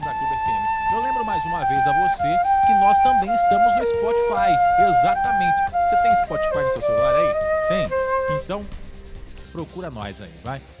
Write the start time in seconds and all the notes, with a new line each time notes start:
0.00 A5
1.60 G5
2.18 F5
2.42 G5
3.26 F5
3.79 A#4
4.34 F5
5.14 G5
5.72 F5
6.27 D#5
6.51 C5
6.81 D5
7.33 D#5
7.89 C5